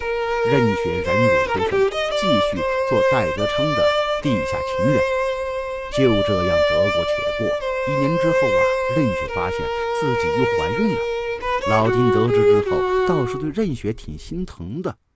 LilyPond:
\new Staff \with { instrumentName = "violin" } { \time 4/4 \tempo 4 = 142 ais'2~ ais'8 c''4 ais'16 a'16 | g'8 dis''8 d''4 c''2 | d''2 c''2~ | c''2 d''2~ |
d''2 c''2~ | c''2 ais'2~ | ais'2. b'8 cis''8 | fis'4 gis'4 fis'2 | }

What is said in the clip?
任雪忍辱偷生，继续做戴德昌的地下情人，就这样得过且过。一年之后啊，任雪发现自己又怀孕了。老丁得知之后，倒是对任雪挺心疼的，